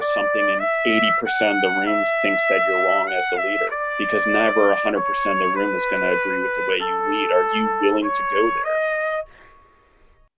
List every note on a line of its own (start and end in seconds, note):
0.00 0.59 D5
0.59 1.21 E5
1.25 1.86 F#5
1.86 3.07 E5
3.07 3.37 F#5
3.37 3.68 E5
3.70 4.94 D5
4.95 5.55 C#5
5.55 6.79 B4
6.80 8.02 A4
8.02 8.63 C#5
8.63 9.25 D#5